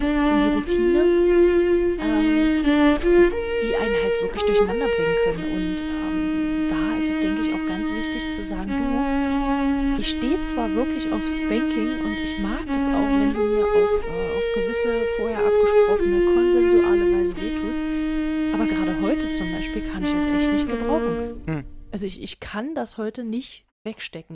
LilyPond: \new Staff \with { instrumentName = "viola" } { \time 4/4 \tempo 4 = 90 d'4 f'2 dis'4 | d'8 f'8 ais'4. gis'8 ais'4 | dis'1~ | dis'4 cis'2 dis'4~ |
dis'2. cis'4 | gis'4 ais'2 gis'4 | f'2 dis'2~ | dis'2 d'4 ais4 | }